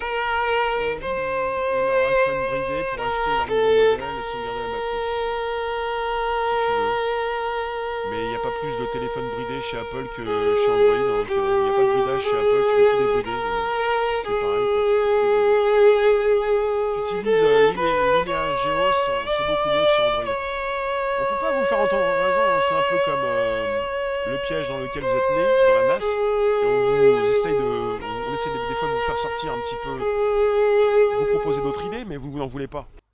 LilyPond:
\new Staff \with { instrumentName = "violin" } { \time 4/4 \tempo 4 = 60 ais'4 c''2 ais'8 a'8 | ais'1~ | ais'2~ ais'16 gis'4 g'8.~ | g'16 gis'4 ais'4 gis'4.~ gis'16~ |
gis'4~ gis'16 a'8 b'8 cis''4 d''8.~ | d''16 cis''2.~ cis''8.~ | cis''4 c''4 gis'2 | ais'2 gis'2 | }